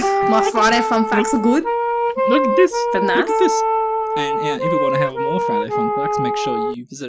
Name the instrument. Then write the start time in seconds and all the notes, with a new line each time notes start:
saxophone
0.00 G4
0.51 A4
1.63 A#4
2.14 C5
2.70 A#4
3.24 A4
4.57 C5
5.14 A#4
5.66 G#4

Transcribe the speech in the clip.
My Friday fun facts are good. Look at this. But Look at this. And yeah, if you want to have more Friday fun facts, make sure you visit